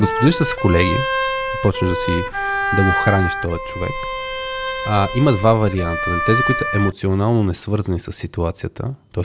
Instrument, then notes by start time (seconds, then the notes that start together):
oboe
0.00 A4
0.30 B4
0.56 C5
1.73 B4
2.32 G4
3.48 C5
5.76 D5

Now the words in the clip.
го споделиш с колеги и почнеш да си да го храниш този човек, а, има два варианта. Нали? Тези, които са емоционално несвързани с ситуацията, т.е.